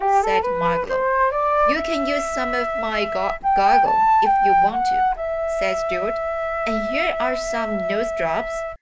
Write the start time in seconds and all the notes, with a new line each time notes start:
0.00 G4
0.22 A4
0.41 B4
0.88 C5
1.31 D5
1.75 E5
3.43 G5
3.85 A5
4.26 G5
4.71 F#5
5.16 E5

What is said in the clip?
said Margalo. You can use some of my go- goggle if you want to, said Stuart. And here are some nose drops,